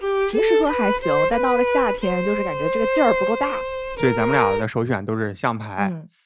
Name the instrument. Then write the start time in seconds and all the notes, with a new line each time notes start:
violin
0.00 G4
0.33 A4
0.67 B4
1.01 C5
1.31 B4
2.00 C5
3.96 A#4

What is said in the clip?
平时喝还行，但到了夏天就是感觉这个劲儿不够大。所以咱们俩的首选都是象牌，嗯，